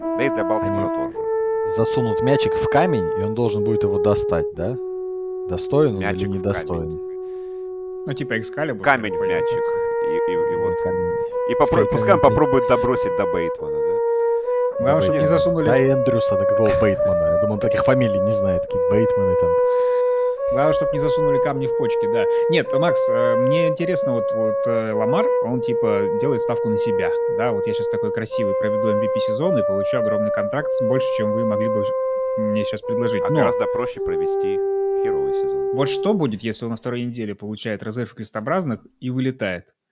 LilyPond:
\new Staff \with { instrumentName = "horn" } { \time 4/4 \tempo 4 = 53 e'4 a'2 gis'4 | fis'1 | ais'2 b'2 | ais'8. b'16 cis''8. b'16 cis''4 d''8 cis''8~ |
cis''8 b'4. cis''8 b'8 ais'4 | c''4 cis''4 b'8 ais'4.~ | ais'4 c''4 d''4 c''4~ | c''4 b'4 g'2 | }